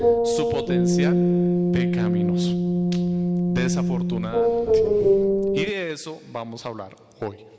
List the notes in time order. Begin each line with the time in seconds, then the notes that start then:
0.00 A#3
0.67 F3
4.32 A#3
4.67 A3
4.84 G#3
5.02 G3